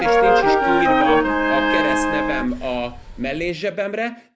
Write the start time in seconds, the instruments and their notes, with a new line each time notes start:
0.00 bassoon A#3, clarinet A#4, oboe C#5, flute F5
0.23 clarinet G#4, oboe C5
0.40 bassoon D#4, clarinet G4, oboe A#4, flute G5
0.60 bassoon C#4, clarinet F4
0.84 bassoon C4, clarinet D#4, oboe D#5
1.05 bassoon A#3, oboe C#5
1.23 bassoon G#3, oboe C5, flute G#5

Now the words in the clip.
és nincs is kiírva a keresztnevem a mellénzsebemre,